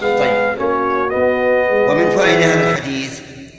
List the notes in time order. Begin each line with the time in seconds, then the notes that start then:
0.00 G#3 B3 G#4 F5
0.56 A#3 C#4 F#4 C#5
1.08 B3 D#5
1.67 G#3 G#4
2.23 E3 E5